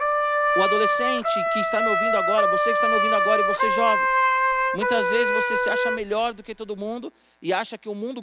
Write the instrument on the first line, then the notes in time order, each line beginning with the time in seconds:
trumpet
0.00 D5
1.24 E5
2.37 D5
3.58 C5
4.81 B4